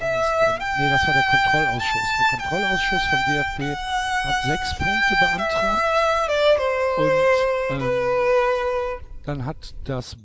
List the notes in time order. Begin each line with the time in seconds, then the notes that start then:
0.00 E5
0.59 G5
1.79 A5
2.39 G5
3.60 F#5
4.79 G5
5.38 E5
6.28 D5
6.58 C5
7.79 B4